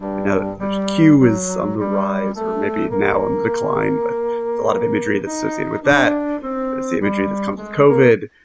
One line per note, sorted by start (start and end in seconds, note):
0.00 0.56 G2
0.59 1.17 G3
1.19 1.77 F#3
1.78 2.35 G3
2.35 2.89 A3
2.89 5.22 A#3
5.24 5.83 D#4
5.83 6.41 D4
6.41 7.00 C4
7.00 7.56 G3
7.56 7.85 G#3
7.87 8.12 A#3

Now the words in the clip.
now Q is on the rise or maybe now on the decline, but there's a lot of imagery that's associated with that. There's the imagery that comes with COVID.